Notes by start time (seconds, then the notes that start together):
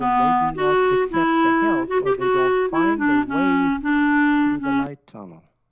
0.00 B3
0.54 F#4
1.10 E4
1.87 F#4
2.03 G4
2.17 F#4
2.70 E4
2.97 D4
3.26 C#4
3.81 D4
4.59 C#4